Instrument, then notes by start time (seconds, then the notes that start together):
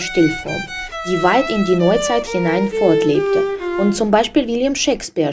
violin
0.00 F#5
0.47 G5
0.67 F#5
0.90 E5
1.79 D5
2.26 A#4
2.71 A4
3.13 G4
3.58 F4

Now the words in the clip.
Stillform, die weit in die Neuzeit hinein fortlebte und zum Beispiel William Shakespeare